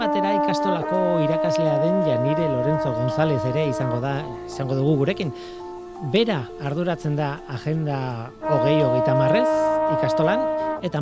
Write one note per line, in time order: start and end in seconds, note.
0.00 0.80 D4
0.81 4.01 D#4
4.01 8.41 F4
8.41 10.80 D#4